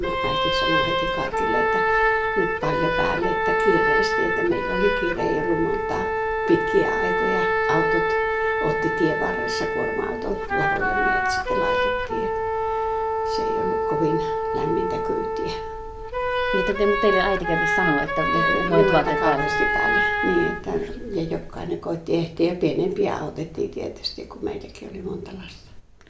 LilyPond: \new Staff \with { instrumentName = "oboe" } { \time 4/4 \tempo 4 = 93 c''2 a'2 | b'4 a'2 b'4 | a'1~ | a'1~ |
a'16 g'8 fis'4 b'4 a'4~ a'16~ | a'1~ | a'4 b'4 cis''4 gis'4 | cis''4 b'8 a'8 gis'2 | }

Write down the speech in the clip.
äiti sanoi heti kaikille, että nyt paljon päälle, että kiireesti, että meillä oli kiire, ei ollut monta pitkiä aikoja. Autot otti tien varressa kuorma-auton lavoille meidät sitten laitettiin. Että se ei ollut kovin lämmintä kyytiä. Niin, että te, mutta teille äiti kerkisi sanoa, että nyt monet että vaatteet kauheasti päälle. Niin, että, ja jokainen koitti ehtiä ja pienempiä autettiin tietysti, kun meilläkin oli monta lasta.